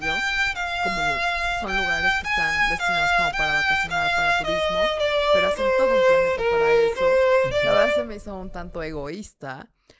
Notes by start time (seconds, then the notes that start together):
0.00 G5
0.55 F5
1.67 G5
2.23 G#5
2.79 F5
3.32 G5
3.90 F5
4.44 D#5
4.99 D5
5.57 C5
6.37 A#4
6.95 C5
7.51 D5